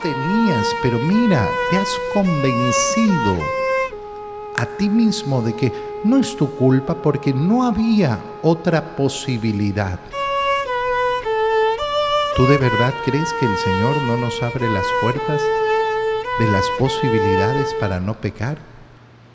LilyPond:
\new Staff \with { instrumentName = "violin" } { \time 4/4 \tempo 4 = 107 ais'2 b'2 | cis''4. ais'8 c''4 gis'4~ | gis'1~ | gis'1~ |
gis'2 cis''4 b'4 | a'4 d''4 cis''8 b'8 ais'4~ | ais'2 b'4 a'4~ | a'4 b'4 a'2 | }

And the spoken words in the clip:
tenías, pero mira, te has convencido a ti mismo de que no es tu culpa porque no había otra posibilidad. ¿Tú de verdad crees que el Señor no nos abre las puertas de las posibilidades para no pecar?